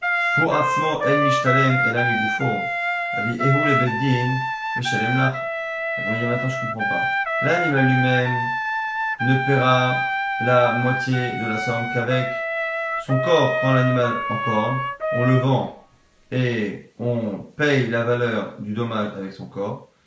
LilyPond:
\new Staff \with { instrumentName = "trumpet" } { \time 4/4 \tempo 4 = 124 f''4 c''4 d''4 e''8 f''8 | g''4 f''2 e''4 | a''2 g''4 e''4~ | e''2 g''4 e''8 f''8 |
g''4 a''2 g''4~ | g''2. fis''4~ | fis''4 e''2 dis''4~ | dis''4 cis''2 dis''4 | }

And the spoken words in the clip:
Hu atzmo el mishtalem elam igufo. Avi ehu le beddin veshalem lach. Dit maintenant, je comprends pas. L'animal lui-même ne paiera la moitié de la somme qu'avec son corps quand l'animal encore, on le vend et on paye la valeur du dommage avec son corps.